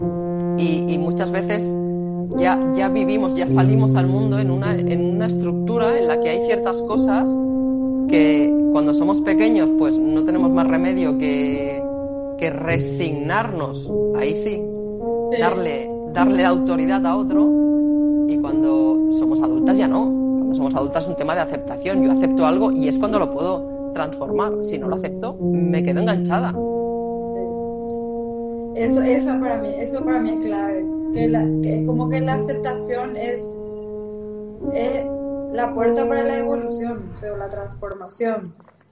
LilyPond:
\new Staff \with { instrumentName = "tuba" } { \time 4/4 \tempo 4 = 52 f2 c'4 c4 | f4 ais4 c'4 d'4 | dis'4 c'4 cis'4 cis4 | gis4 ais4 c'4 d'4 |
dis'4 c'4 cis'4 c'4 | cis'4 gis8 fis8 f4 ais4~ | ais4 c'8 cis'8 dis'4 dis4 | gis2 cis'4 ais4 | }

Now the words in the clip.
y, muchas veces ya, ya, vivimos, ya salimos al mundo en una, en una estructura en la que hay ciertas cosas que cuando somos pequeños pues no tenemos más remedio que, que resignarnos, ahí sí, Darle, darle autoridad a otro y cuando somos adultas ya no. Cuando somos adultas es un tema de aceptación. Yo acepto algo y es cuando lo puedo transformar. Si no lo acepto, me quedo enganchada. Eso, eso, para mí, eso para mí es clave. Que, es como que la aceptación es, es la puerta para la evolución, o sea, la transformación.